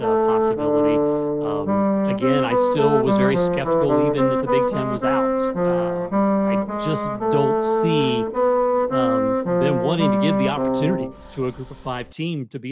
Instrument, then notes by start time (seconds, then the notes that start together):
bassoon
0.00 A3
0.55 D3
1.65 G3
2.20 C4
2.48 B3
2.76 A3
3.06 G3
3.32 F3
3.63 E3
3.86 D3
4.16 C4
4.45 B3
4.70 G#3
5.00 C4
5.54 F3
6.10 G3
6.67 G#3
7.19 A3
8.33 B3
8.89 C4
9.44 F3
9.97 G3
10.54 C3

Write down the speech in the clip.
uh, possibility. Um, again, I still was very skeptical, even if the Big Ten was out. Um, I just don't see um, them wanting to give the opportunity to a Group of Five team to be